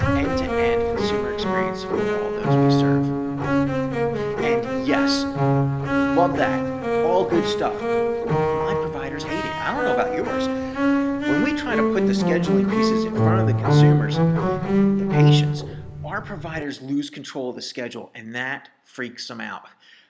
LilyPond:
\new Staff \with { instrumentName = "double bass" } { \time 4/4 \tempo 4 = 123 cis'8 c'8 ais4 gis4 fis4 | gis4 cis2 cis'8 c'8 | ais8 gis8 ais8 c'8 cis'4 cis4 | cis'4 c'4 ais4 gis4 |
ais4 dis2 dis'4 | b4 c'4 cis'4 d'4 | a8 g8 f8 g8 a4 a,4 | d4 e8 fis8 g4 d4 | }